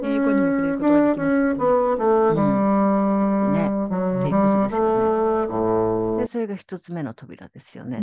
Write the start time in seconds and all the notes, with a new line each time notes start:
0.00 C#4
0.80 D4
1.16 C#4
1.58 B3
1.98 A3
2.34 G3
3.89 F#3
4.30 G3
4.70 A3
5.48 A2